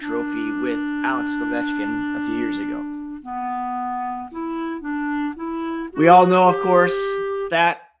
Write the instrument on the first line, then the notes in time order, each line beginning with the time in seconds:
clarinet
0.00 D4
3.22 B3
4.31 E4
4.80 D4
5.35 E4
5.92 F#4
6.44 G4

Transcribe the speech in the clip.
trophy with Alex Ovechkin a few years ago. We all know, of course, that